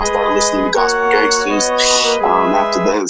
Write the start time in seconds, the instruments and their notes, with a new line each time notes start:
0.00 bassoon G#3, trombone G#4, flute B4, clarinet D#5
0.74 bassoon A#3, trombone F#4, flute C#5, clarinet F#5
1.48 bassoon B3, clarinet D#5
1.85 flute B4
2.02 bassoon A#3
2.18 bassoon G#3, trombone G#4, clarinet E5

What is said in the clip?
I started listening to Gospel Gangstaz um, after that.